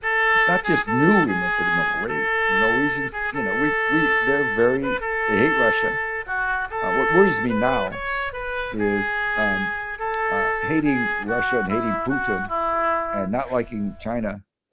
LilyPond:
\new Staff \with { instrumentName = "oboe" } { \time 4/4 \tempo 4 = 144 a'4. gis'8 a'4 gis'4~ | gis'4 a'2~ a'8 gis'8 | a'2.~ a'8 b'8 | a'2. fis'4 |
a'2 b'4 cis''4 | b'4 gis'2. | a'2 gis'4 fis'4 | e'4 fis'4 e'2 | }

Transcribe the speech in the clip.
It's not just new we went to Norway. Norwegians, you know, we we they're very they hate Russia. Uh, what worries me now is um, uh, hating Russia and hating Putin and not liking China